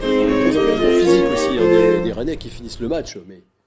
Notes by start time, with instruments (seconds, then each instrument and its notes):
0.00 tuba G#3, viola C4 D#4, violin C5
0.28 violin C#5
0.52 tuba G3, viola A#3, violin D#5
0.77 tuba A3, viola C4 F4
1.03 tuba A#3, viola C#4, violin C#5
1.31 viola D#4 G4
1.55 tuba F3, viola F4 A4, violin C5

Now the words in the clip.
un gros engagement physique aussi hein, des, des Rennais qui finissent le match, mais